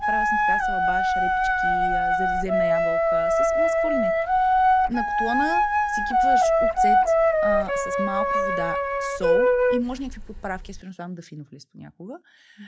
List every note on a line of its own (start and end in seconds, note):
0.00 0.59 G#5
0.59 2.43 F#5
2.47 4.26 E5
4.26 4.87 F#5
4.94 6.11 G#5
6.11 6.41 F#5
6.41 6.72 E5
6.74 7.05 F#5
7.05 7.32 E5
7.32 7.62 D#5
7.67 9.20 C#5
9.20 9.82 B4